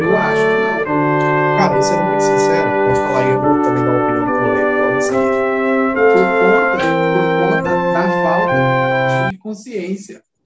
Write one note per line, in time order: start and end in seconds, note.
0.00 0.86 F#3
0.00 0.85 A3
0.00 0.89 A4
0.00 0.85 D5
0.85 1.70 D3
0.85 5.08 D4
0.85 1.71 F#4
0.85 1.69 C5
1.71 3.40 G3
1.71 3.39 G4
1.71 3.40 B4
3.39 4.26 D4
3.39 4.24 F#4
3.39 4.26 A4
4.26 5.09 B3
4.26 5.93 G4
4.26 5.11 D5
5.09 5.93 C4
5.09 8.06 C4
5.09 5.95 E5
5.93 6.79 A3
5.93 6.77 A4
5.93 6.77 F5
6.77 7.63 E3
6.77 7.61 A#4
6.77 7.61 G5
7.61 8.49 F3
7.61 9.30 C5
7.61 8.47 A5
8.06 8.90 F4
8.47 9.30 C3
8.47 9.30 G5
8.90 9.30 E4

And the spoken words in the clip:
Eu acho que não. Cara, e sendo muito sincero, pode falar e eu vou também dar uma opinião polêmica logo em seguida por conta, por conta da falta de consciência,